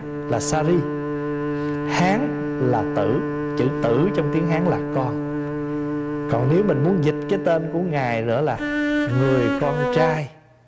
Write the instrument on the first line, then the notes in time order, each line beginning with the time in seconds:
cello
0.00 D3
8.58 D4
9.09 C#4
9.61 B3